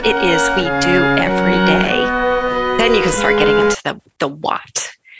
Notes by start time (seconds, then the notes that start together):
0.00 A#3 C#4 A#4 F#5
0.63 C#3 G#4 F5
1.24 F#3 A#4 F#5
1.87 B3 F#4 D#5
2.51 F#4 B4
2.80 A#3
3.14 G#3 G#4 F5